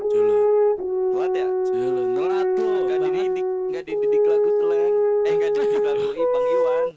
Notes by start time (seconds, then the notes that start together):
0.00 G#4
0.78 F#4
3.88 G#4
6.15 B4